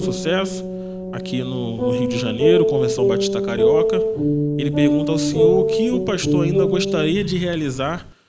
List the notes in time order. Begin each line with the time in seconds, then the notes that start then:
0.00 F#3
1.78 B3
2.38 A3
2.96 G3
3.56 A3
4.16 D3
4.73 D4
5.35 A3
5.91 F#3
6.23 D3
6.51 G3